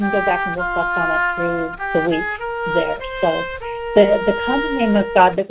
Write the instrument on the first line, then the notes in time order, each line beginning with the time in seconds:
oboe
0.00 G4
0.57 F4
1.78 G4
2.10 G#4
2.39 A#4
2.99 C5
3.60 A#4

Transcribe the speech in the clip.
can go back and reflect on it through the week there. So the, the common name of God that